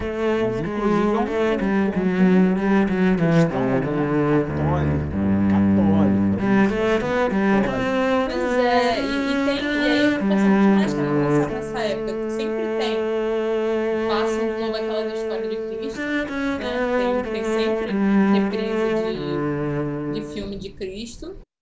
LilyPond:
\new Staff \with { instrumentName = "cello" } { \time 4/4 \tempo 4 = 94 a4 gis4 a8 g8 fis4 | g8 fis8 e8 c8 d4 d,4 | g,2 g8 a8 b8 g8 | c'4 b4 cis'4 d'4 |
g4 d4 a2~ | a1~ | a4 d'8 cis'8 b4 a4 | g4 a4 d2 | }